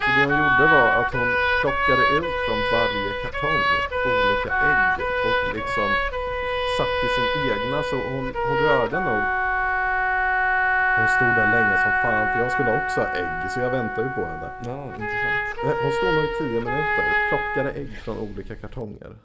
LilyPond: \new Staff \with { instrumentName = "oboe" } { \time 4/4 \tempo 4 = 108 gis'8 fis'4. b'4 cis''4 | b'2 cis''4 b'4 | fis'4 b'4 cis''4 b'4~ | b'2. ais'4 |
fis'1~ | fis'1~ | fis'2. gis'4 | ais'2 gis'2 | }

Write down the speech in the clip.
Så det hon gjorde var att hon plockade ut från varje kartong olika ägg och liksom satt i sin egna. Så hon, hon rörde nog. Hon stod där länge som fan för jag skulle också ha ägg så jag väntade ju på henne. Ja, intressant. Eh, Hon stod nog i tio minuter, plockade ägg från olika kartonger.